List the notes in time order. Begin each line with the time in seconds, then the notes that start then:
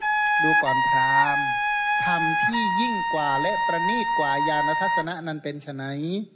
0.00 G#5
0.65 A#5
1.25 G#5
2.52 A#5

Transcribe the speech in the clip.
ดูก่อนพราหมณ์ธรรมที่ยิ่งกว่าและประณีตกว่าญาณทัศนะนั้นเป็นไน